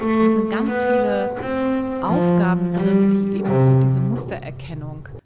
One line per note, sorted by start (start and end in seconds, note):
0.00 0.68 A3
0.68 1.38 B3
1.41 2.08 C4
2.08 2.77 F3
2.77 3.47 G3
3.48 4.17 C3